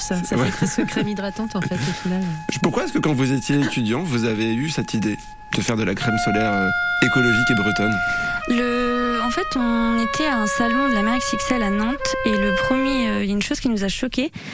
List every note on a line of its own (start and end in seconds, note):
0.00 6.00 G#5
6.00 8.40 F5
8.41 9.58 D#5
9.58 11.98 C#5
11.99 13.19 C5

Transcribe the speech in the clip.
Ça, ça Ouais. fait presque crème hydratante en fait au final. Pourquoi est-ce que quand vous étiez étudiant, vous avez eu cette idée de faire de la crème solaire euh, écologique et bretonne Le, en fait, on était à un salon de la mer XXL à Nantes et le premier, euh, il y a une chose qui nous a choqué,